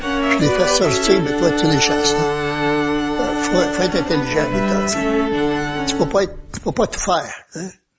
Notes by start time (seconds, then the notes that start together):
0.00 A#3 C#4 C#5 F#5
0.22 E5
0.39 B3 F#4 B4 D5
0.61 G4
0.81 C#4 F#4 A4 E5
1.04 E4
1.23 D4 F#5
2.04 D3
3.30 D4
3.90 C#4
4.07 B3 B4
4.29 A3
4.51 G3 E5
4.92 A3 C#4 A4
5.31 D3 D4 F#5
5.75 C#4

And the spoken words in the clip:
je les fais sortir, mais toi, tu les chasses. Hein? Euh, faut, être intelligent au bout de tu sais. Tu peux pas tout faire, hein.